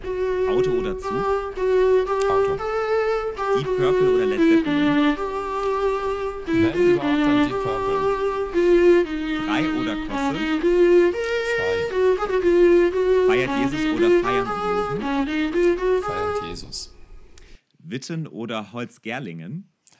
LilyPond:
\new Staff \with { instrumentName = "viola" } { \time 4/4 \tempo 4 = 116 fis'2 g'4 fis'4 | g'4 a'4. g'8 fis'4~ | fis'8 e'8 d'4 g'2~ | g'8 e'8 f'8 d'4 g'4.~ |
g'8 f'4 dis'2 cis'8 | dis'8 f'4 ais'4. fis'8 gis'16 fis'16 | f'4 fis'4 cis'8 dis'8 f'8 g'8 | gis'4 cis'8 dis'8 f'8 fis'8 gis'4 | }